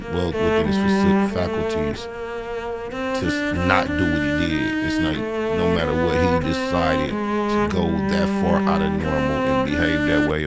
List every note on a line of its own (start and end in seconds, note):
0.00 0.32 A#3
0.32 0.65 A3
0.65 1.29 G3
1.29 1.94 A3
1.95 2.91 A#3
2.91 3.23 C4
3.23 3.55 D4
3.56 3.87 C4
3.87 4.49 D4
4.49 5.14 D#4
5.15 5.80 A3
5.80 6.42 B3
6.42 7.06 C4
7.10 7.70 G#3
7.70 8.99 G3
9.03 9.68 C4
9.68 10.30 D4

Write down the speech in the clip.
well within his faculties to not do what he did. It's like no matter what he decided to go that far out of normal and behave that way